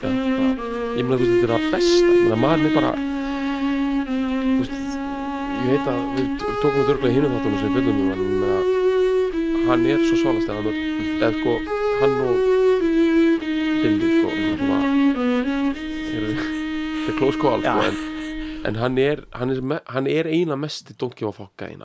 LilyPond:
\new Staff \with { instrumentName = "viola" } { \time 4/4 \tempo 4 = 103 c'4 ais4 f'8 dis'8 f'4 | dis'4 cis'2 c'4 | cis'2. gis'4 | cis'2 fis'2 |
e'2 dis'2 | gis'4 fis'4 e'4 dis'4 | e'8 dis'8 cis'4 b8 cis'8 dis'4~ | dis'1 | }